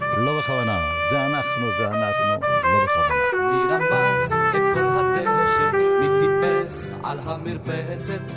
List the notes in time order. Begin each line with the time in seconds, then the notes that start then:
0.00 D5
1.91 D#5
2.41 D5
2.63 C5
2.86 D5
3.10 B4
3.32 F#4
3.79 B4
4.30 A4
4.53 G4
4.75 F#4
5.25 A4
5.72 G4